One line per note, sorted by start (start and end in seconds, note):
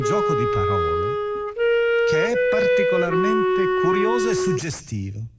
0.00 1.54 G#4
1.55 2.31 A#4
2.31 3.08 B4
3.08 4.59 F#4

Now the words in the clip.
gioco di parole, che è particolarmente curioso e suggestivo